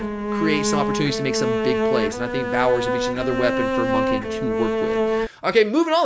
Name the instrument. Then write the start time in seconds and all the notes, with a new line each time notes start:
cello
0.00 G#3
1.07 A3
2.11 B3
3.16 C4
4.22 A3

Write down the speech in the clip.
create some opportunities to make some big plays. And I think Bowers will be just another weapon for Monken to work with. Okay, moving on.